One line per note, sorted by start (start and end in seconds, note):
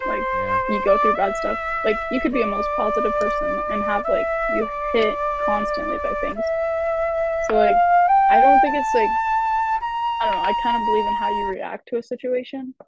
0.00 0.85 C5
0.85 1.14 D5
1.14 2.29 E5
2.31 4.04 D5
4.04 4.60 E5
4.60 6.34 D5
6.35 7.50 E5
7.51 8.07 F5
8.07 8.64 G5
8.64 9.80 A5
9.80 11.53 A#5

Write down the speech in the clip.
Like, Yeah. you go through bad stuff. Like, you could be a most positive person and have like you hit constantly by things. So, like, I don't think it's like, I don't know. I kind of believe in how you react to a situation.